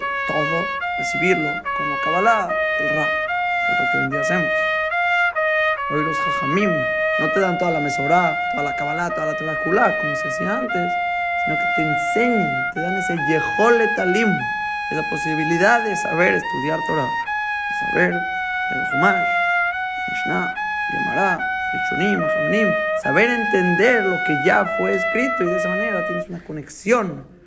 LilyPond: \new Staff \with { instrumentName = "trumpet" } { \time 4/4 \tempo 4 = 73 cis''4 f''4 cis''4 dis''4 | f''4 dis''4 f''8 dis''8 cis''4 | dis''4 f''2 dis''4~ | dis''4 f''2~ f''8 fis''8 |
gis''4 fis''8 gis''2~ gis''8 | ais''4 gis''4 fis''4 f''4 | fis''4 gis''4 fis''4 dis''4 | gis''4 fis''4 e''4 dis''4 | }